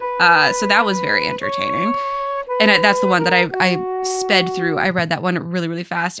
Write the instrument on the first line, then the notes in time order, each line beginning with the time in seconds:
saxophone
0.00 B4
1.39 C#5
2.46 B4
3.15 A#4
3.47 F#4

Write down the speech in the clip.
Uh, so that was very entertaining and that's the one that I I sped through. I read that one really really fast.